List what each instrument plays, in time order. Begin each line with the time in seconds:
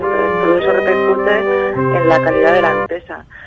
0.00 tuba G3, trombone F4, horn G#4, trumpet D5
0.28 tuba F3
0.57 tuba G3, trombone B3, horn G4, trumpet D#5
0.86 trombone C4
1.17 trumpet D5
1.44 trombone B3
1.74 tuba C3, trombone C4, trumpet C5
2.00 horn C5
2.28 tuba G3, trombone G4, trumpet D5
2.59 trombone F4, horn B4